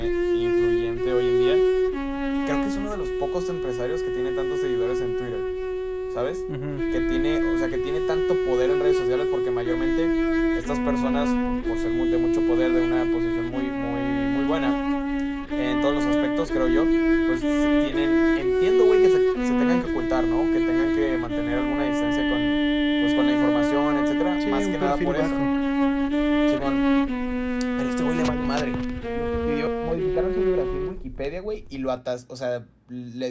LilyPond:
\new Staff \with { instrumentName = "viola" } { \time 4/4 \tempo 4 = 62 f'4 fis'4 cis'4 fis'4~ | fis'2. e'4 | fis'2 e'4 b4 | e'2 cis'2 |
d'4 e'4 d'8 e'8 fis'4 | b8 e'4. d'2~ | d'2 cis'4 d'8 cis'8 | b2 ais4 fis4 | }